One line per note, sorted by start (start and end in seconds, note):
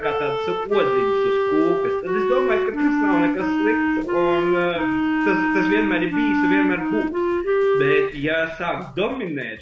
0.00 0.67 A4
0.69 2.03 G4
2.03 2.71 F#4
2.71 3.36 D4
3.36 4.04 D#4
4.04 4.72 F4
4.75 6.09 D#4
6.09 6.75 D4
6.75 7.09 D#4
7.10 7.43 F4
7.43 8.11 G4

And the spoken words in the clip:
kā tādas odziņas uz kūpes, tad es domāju, ka tas nav nekas slikts. Un, uh, tas, tas vienmēr ir bijis un vienmēr būs. Bet, ja sāk dominēt